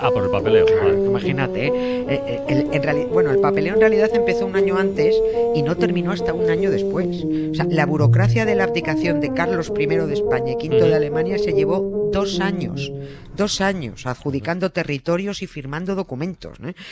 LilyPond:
\new Staff \with { instrumentName = "tuba" } { \time 4/4 \tempo 4 = 146 b4 a4 g4 fis4 | b4 cis'4 d'8 cis'8 b8 a8 | g4 a4 ais4 g4 | a4 ais4 f4 ais8 a8 |
g4 f8 dis4 f4 ais,8~ | ais,8 ais4 dis'8 d'8 c'8 ais8 gis8 | g8 gis8 ais4 a4 ais8 gis8 | g4 gis8 g8 f4 cis4 | }